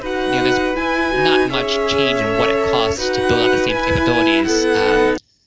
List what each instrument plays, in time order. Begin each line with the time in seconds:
0.00 cello D#4, viola F#4, violin B4 F#5
0.75 viola E4, cello E4, violin G#5
1.11 cello D#4, viola F#4
1.49 cello C#4, viola G#4, violin C#5 E5
2.22 viola A4
2.96 cello D#4, viola F#4, violin B4 F#5
3.68 cello E4, viola E4, violin G#5
4.44 cello B3, violin A4 F#5
4.82 viola D#4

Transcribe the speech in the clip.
you know there's not much change in what it costs to build out the same capabilities um,